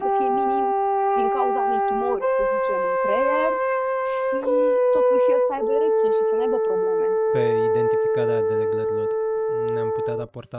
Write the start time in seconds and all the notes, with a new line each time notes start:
0.00 G4
2.20 C5
4.43 B4
5.58 A4